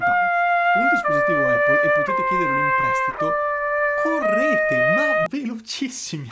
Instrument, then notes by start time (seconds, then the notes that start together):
trumpet
0.00 F5
1.03 D5
2.07 C5
3.17 D5
4.21 D#5